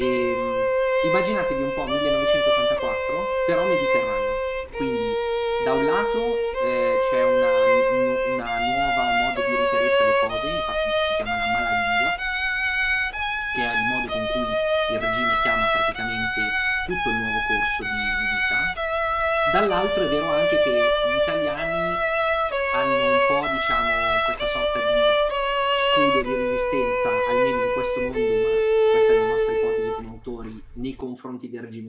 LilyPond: \new Staff \with { instrumentName = "violin" } { \time 4/4 \tempo 4 = 64 c''2 d''4 c''4~ | c''4 ais'2 c''4~ | c''4 f''4 cis''4 dis''4 | f''4 fis''4 gis''4 dis''4 |
e''4 fis''4 gis''4 fis''4 | e''4 d''2 e''4 | cis''4 e''4 d''4 cis''4 | b'2 a'2 | }